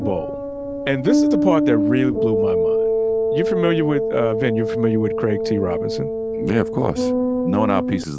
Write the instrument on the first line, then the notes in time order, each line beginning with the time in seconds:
tuba
0.00 C#4
1.04 D4
2.14 A3
6.94 B3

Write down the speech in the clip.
Bowl. And this is the part that really blew my mind. You're familiar with uh Vin, you're familiar with Craig T. Robinson. Yeah, of course. Knowing our pieces